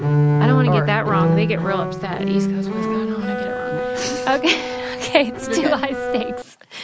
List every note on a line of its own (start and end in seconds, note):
0.00 1.07 D3
1.08 1.60 E3
1.60 2.14 F#3
2.16 2.69 G3
2.69 3.21 A3
3.21 5.35 B3
5.37 5.90 C4
5.90 6.42 B3